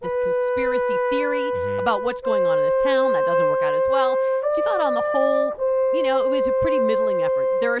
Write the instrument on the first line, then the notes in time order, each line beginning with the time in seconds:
horn
0.01 B4
2.23 C5
4.42 D5
5.58 C5